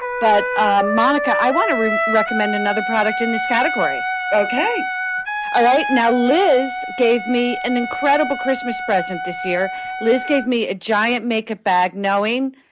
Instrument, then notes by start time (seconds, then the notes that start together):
trumpet
0.00 B4
0.77 D5
1.51 E5
2.26 F#5
5.25 G#5
6.02 F#5